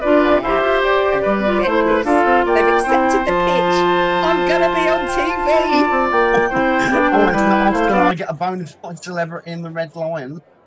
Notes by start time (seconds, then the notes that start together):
0.00 D4 F4 B4 D5
0.42 E4 G4 C5 E5
0.60 F4
0.82 G4 D5
1.21 G3 B4
1.45 F4
1.62 A3 E4 C5
1.86 B4
2.03 D4 F4 A4 F5
2.24 C4
2.45 A#3 D5 G5
2.82 C4 E4 C5
3.24 F3 F4 A5
4.88 F4
5.07 G5
5.27 A5
5.51 E4
5.68 D4 D5
5.90 C4
6.11 A#3 G5
6.49 C4 E4 C5
6.90 B3 D4 D5
7.11 A3 C5
7.32 G3 E4 B4
7.70 A3 C5 F5
7.89 B3 D4 D5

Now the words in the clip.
I have. And get this they've accepted the pitch. I'm going to be on TV. oh, it's not often I get a bonus point celebrity in the Red Lion.